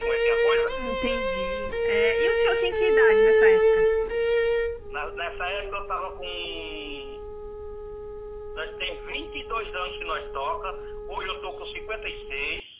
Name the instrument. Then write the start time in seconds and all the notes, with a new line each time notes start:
viola
0.01 A#4
0.68 C5
1.71 A#4
2.71 A4
4.09 A#4
4.77 G#4